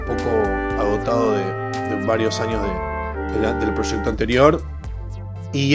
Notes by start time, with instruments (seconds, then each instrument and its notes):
0.00 tuba B3, clarinet D4, flute G4, trumpet D5
1.08 clarinet C4, tuba C4, trumpet D#5
2.11 tuba F#3, clarinet A3, flute A4
2.62 trumpet C5
3.13 tuba G3, clarinet D4, flute G4, trumpet A#4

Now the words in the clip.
poco agotado de, varios años del proyecto anterior. Y